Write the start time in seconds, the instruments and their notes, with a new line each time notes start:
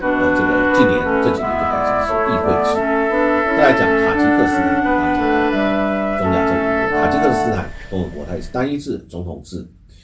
0.00 bassoon B2, clarinet D4, oboe F#4, flute B4
0.68 bassoon B3
1.02 bassoon A3, clarinet C#4
1.37 bassoon G#3, clarinet B3, oboe E4, flute E5
1.71 flute D5
2.06 bassoon A3, clarinet A3, flute C#5
2.42 clarinet B3, flute D5
2.73 clarinet C#4, oboe A4, flute E5
3.08 bassoon B3, clarinet D4
3.44 bassoon C#4, clarinet E4
3.77 bassoon A3, clarinet C#4
4.13 bassoon D4, clarinet D4, flute F#5
4.50 bassoon C#4
4.83 bassoon B3, oboe B4
5.18 bassoon A3
5.50 bassoon G3, flute E5
6.19 bassoon A3, clarinet C#4, oboe A4
6.88 bassoon D3, clarinet A3, flute F#5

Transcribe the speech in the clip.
呃这个近年这几年就改成是议会制。再来讲塔吉克斯坦，我们刚刚讲到的啊，中亚这五国，塔吉克斯坦共和国它也是单一制总统制。